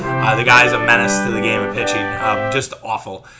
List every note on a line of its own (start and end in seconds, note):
0.00 0.44 C3
0.00 0.43 E4
0.00 0.46 G4
0.00 0.45 C5
0.44 0.86 F#3
0.44 1.31 D4
0.44 0.90 A4
0.44 0.87 D5
0.86 1.73 G3
0.86 1.31 G4
0.86 1.30 B4
1.30 1.74 B3
1.30 1.74 D4
1.30 1.74 G4
1.74 2.17 B3
1.74 2.18 D4
1.74 2.60 G4
1.74 2.19 D5
2.17 2.60 C4
2.17 2.60 E5